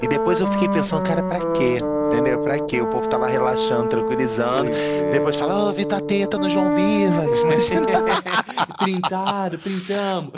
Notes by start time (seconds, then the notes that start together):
0.00 A3
0.40 G3
0.89 F#3
1.35 E3
1.77 D3
2.71 A3
4.52 D3
6.33 D4
7.23 A#3
7.67 A3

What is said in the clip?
E depois eu fiquei pensando, cara, pra quê? Entendeu? Pra quê? O povo tá lá relaxando, tranquilizando. É. Depois fala, ô, oh, vi tua teta no João Vivas. Printado, printamos.